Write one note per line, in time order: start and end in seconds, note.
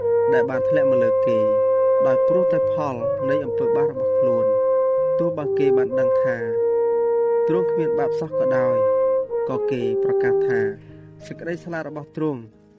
0.00 0.49 A#4
0.51 2.95 C5
2.98 3.18 C#5
3.18 3.42 C5
3.44 3.93 A#4
3.93 5.40 C5
5.40 5.89 G4
5.89 6.37 C5
6.37 8.30 A#4
8.30 9.27 C5
9.29 9.51 A#4
9.51 9.75 G#4
9.79 10.76 G4